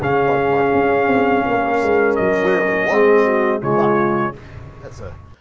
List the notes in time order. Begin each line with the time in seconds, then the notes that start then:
0.00 C#3 C#4 G#4 F5
0.73 C#4
1.07 C4
1.45 A#3 A#4
1.82 G#3
2.15 F#3 D#5
2.90 G#3 C4 G#4
3.24 F#4
3.61 C#3 G#3 F4 C#5